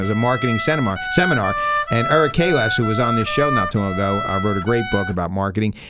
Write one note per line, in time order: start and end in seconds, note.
0.01 0.94 E5
0.95 1.41 F#5
1.42 1.86 D5
1.86 2.33 E5
2.37 2.81 F#5
2.81 3.25 E5
3.25 3.71 D5
3.75 4.65 E5
4.65 5.12 F#5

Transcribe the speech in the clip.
It was a marketing seminar. Seminar, and Eric Kales, who was on this show not too long ago, uh, wrote a great book about marketing.